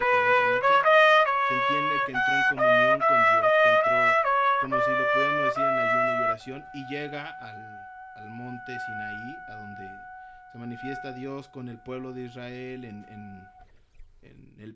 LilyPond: \new Staff \with { instrumentName = "trumpet" } { \time 4/4 \tempo 4 = 141 b'4. cis''8 dis''4 cis''4~ | cis''4 fis''4 dis''4 e''4 | dis''4 e''4 cis''4 d''4~ | d''4 e''2 fis''4~ |
fis''1~ | fis''1~ | fis''1~ | fis''1 | }